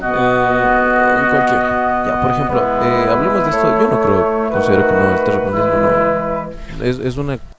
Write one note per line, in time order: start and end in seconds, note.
0.00 2.50 B2
0.00 3.52 B3
0.00 2.50 F#4
0.00 2.48 D#5
2.48 3.50 G#3
2.48 4.51 E4
2.48 3.48 B4
3.50 4.50 A3
3.50 5.53 A3
3.50 4.50 C#5
4.50 5.51 D#3
4.50 5.51 F#4
4.50 6.50 B4
5.51 6.52 E3
5.51 6.52 G#3
5.51 6.51 E4